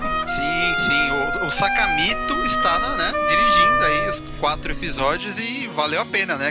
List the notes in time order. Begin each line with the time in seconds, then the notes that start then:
0.00 D#5
0.26 F5
1.56 G5
2.08 D#5
3.12 D5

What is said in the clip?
Sim, sim. O, o Sakamito está né, dirigindo aí os quatro episódios e valeu a pena, né?